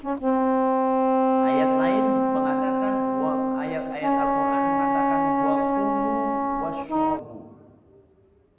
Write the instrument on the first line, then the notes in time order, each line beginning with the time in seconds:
saxophone
0.00 C#4
0.18 C4
3.97 C#4
6.87 D#4